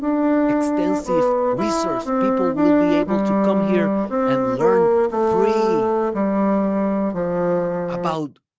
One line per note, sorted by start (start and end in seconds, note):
0.00 1.02 D4
1.05 1.56 B3
1.57 2.05 E4
2.05 2.55 C4
2.55 3.06 D4
3.06 4.08 G3
4.09 4.58 C4
4.58 5.08 A#3
5.10 6.12 A3
6.14 7.13 G3
7.13 8.15 F3